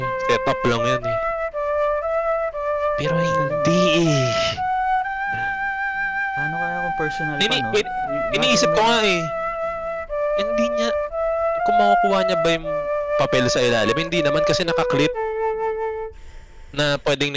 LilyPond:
\new Staff \with { instrumentName = "flute" } { \time 4/4 \tempo 4 = 119 c''4. d''8 e''4 d''4 | e''4 d''4 c''4 d''4 | e''4 fis''4 g''2~ | g''2.~ g''8 fis''8 |
e''8 d''4 e''2~ e''8 | d''2 e''4 f''4 | e''4 d''2 cis''4 | d''4 b'4 a'2 | }